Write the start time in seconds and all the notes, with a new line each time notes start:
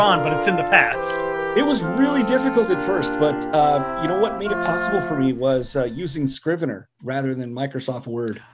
0.00 D3 F4 A#4 F5
0.46 A4
0.90 E3 G4 C5
1.34 A#4
1.77 F3 C4 F4 A4
2.66 A#2 D4 G4
3.55 C3 C4 E4
4.00 A#3
4.41 F3 A3 F4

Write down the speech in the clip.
on but it's in the past it was really difficult at first, but uh, you know what made it possible for me was uh, using Scrivener rather than Microsoft Word.